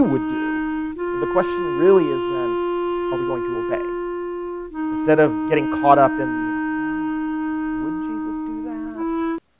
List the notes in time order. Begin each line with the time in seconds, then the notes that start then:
0.00 D#4
0.95 F4
4.70 D#4
8.93 E4